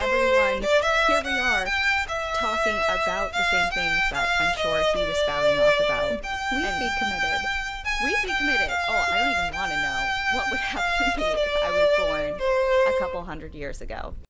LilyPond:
\new Staff \with { instrumentName = "violin" } { \time 4/4 \tempo 4 = 145 c''4. d''8 e''4 fis''4 | g''4 e''2. | f''4 g''4 f''4 dis''4 | d''2. g''4~ |
g''2. gis''4 | g''4 f''2 g''4~ | g''2 f''4 dis''8 d''8~ | d''2 c''2 | }